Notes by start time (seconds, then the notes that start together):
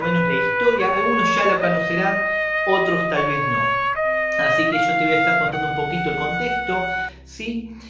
0.00 B4
0.79 C#5
1.60 D#5
3.15 C#5
3.95 D#5
4.72 F5
5.52 F#5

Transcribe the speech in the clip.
menos la historia. Algunos ya la conocerán, otros tal vez no. Así que yo te voy a estar contando un poquito el contexto, ¿sí?